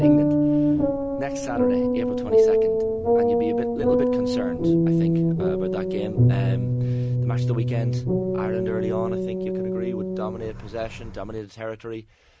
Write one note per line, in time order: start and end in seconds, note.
0.00 0.77 D4
0.79 1.56 C#4
1.56 2.29 B3
2.29 3.04 A3
3.04 3.81 A#3
3.82 4.59 B3
4.61 5.38 E3
5.38 6.15 F#3
6.17 8.07 B2
8.07 10.37 F#3